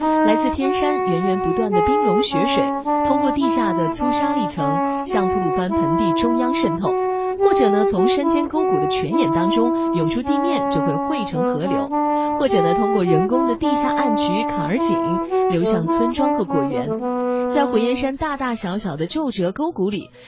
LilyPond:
\new Staff \with { instrumentName = "saxophone" } { \time 4/4 \tempo 4 = 106 dis'4 fis'2 gis'4 | cis'4 d'4 e'4 d'4 | cis'4 fis'4 e'2 | fis'4 g'4 fis'8 e'8 fis'4 |
e'2 cis'2 | b8 cis'8 d'4 g'4 fis'8 e'8 | d'2 e'4 fis'8 a8 | e'8 d'8 cis'8 b16 a16 b2 | }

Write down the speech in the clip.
来自天山源源不断的冰融雪水，通过地下的粗沙砾层向吐鲁番盆地中央渗透，或者呢从山间沟谷的泉眼当中涌出地面，就会汇成河流；或者呢通过人工的地下暗渠、坎儿井流向村庄和果园。在火焰山大大小小的皱褶沟谷里，